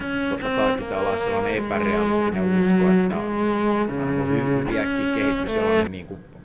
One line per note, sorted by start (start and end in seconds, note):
0.00 0.39 C#4
0.41 0.78 C4
0.78 1.56 A#3
1.57 2.32 G#3
2.32 3.10 F#3
3.12 3.88 G#3
3.88 4.66 C#3
4.71 5.47 C#4
5.47 5.85 A3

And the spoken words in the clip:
totta kai pitää olla sellainen epärealistinen usko, että aina mun hy, hyvin äkkiä kehittyi sellainen niinku